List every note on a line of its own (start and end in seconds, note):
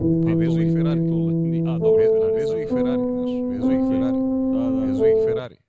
0.00 1.80 E3
1.80 2.69 A3
2.69 3.60 B3
3.62 4.98 C4
4.98 5.39 A3